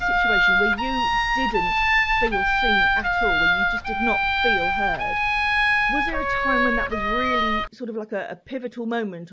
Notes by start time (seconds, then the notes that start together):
0.00 F5
0.77 A#5
1.53 A5
2.31 G5
3.03 F5
3.84 G5
4.98 G#5
6.12 C#5
6.90 D#5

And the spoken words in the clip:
situation where you didn't feel seen at all, where you just did not feel heard? was there a time when that was really sort of like a, a pivotal moment